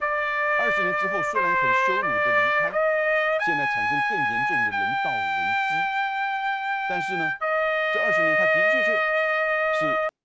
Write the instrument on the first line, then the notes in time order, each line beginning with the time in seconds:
trumpet
0.00 D5
1.35 C5
2.02 D5
2.72 D#5
3.39 G#5
4.71 G5
7.40 D#5